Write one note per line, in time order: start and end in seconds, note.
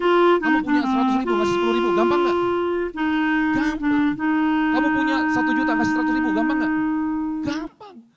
0.00 0.40 F4
0.40 0.61 D#4
0.64 0.81 D4
0.81 1.23 C4
1.24 2.90 F4
2.94 3.77 D#4
3.78 4.15 D4
4.15 7.67 D#4